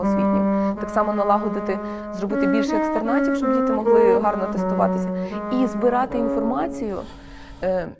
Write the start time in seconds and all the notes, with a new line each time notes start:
0.00 G3
0.75 G#3
2.29 C#4
2.67 D#4
3.03 C#4
3.40 C4
3.84 A#3
4.20 G#3
4.55 F#3
5.29 G#3
6.08 C#3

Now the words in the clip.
освітнім. Так само налагодити, зробити більше екстернатів, щоб діти могли гарно тестуватися, і збирати інформацію. Е,